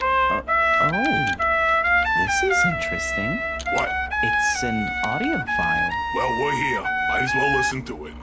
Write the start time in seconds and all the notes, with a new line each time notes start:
0.00 C5
0.47 E5
0.92 G5
1.38 E5
1.83 F5
2.04 A5
2.27 G5
2.50 F5
2.71 E5
3.65 F5
3.86 F#5
4.10 G#5
4.55 F#5
5.46 G#5
5.89 A#5
6.83 F#5
7.26 G#5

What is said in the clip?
Uh, oh. This is interesting. What? It's an audio file. Well, we're here. Might as well listen to it.